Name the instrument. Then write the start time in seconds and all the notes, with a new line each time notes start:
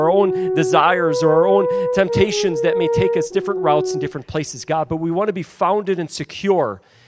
horn
0.00 F#4
0.84 B4
2.06 A#4
2.27 G#4
2.47 A#4
3.31 F#4